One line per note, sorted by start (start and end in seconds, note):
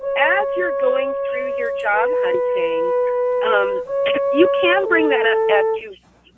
0.00 1.93 C#5
1.93 3.86 B4
3.86 4.83 C#5
4.83 5.79 A4